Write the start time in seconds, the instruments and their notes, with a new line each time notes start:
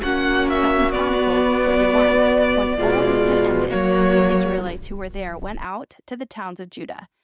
0.00 cello A#3, viola C#4, violin F#4 F#5
0.49 violin E5
0.91 viola B3, cello B3, violin D5
2.76 cello B2, viola G#3, violin F4
3.68 cello F#3, viola A#3, violin F#4 C#5